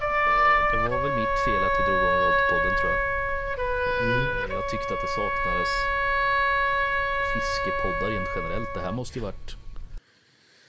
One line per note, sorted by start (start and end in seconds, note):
0.00 0.90 D5
0.90 3.57 C#5
3.57 4.47 B4
4.49 8.96 C#5